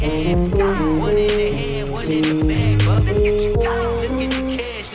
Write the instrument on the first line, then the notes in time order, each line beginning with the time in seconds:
tuba
0.02 D#3
0.24 F3
0.52 G3
0.75 D#3
1.04 G#3
1.50 C#3
2.04 D#3
2.55 G#2
3.08 G#3
3.55 A#3
4.08 C4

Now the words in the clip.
hand, one in the hand, one in the bag, bubba. Look at the cash,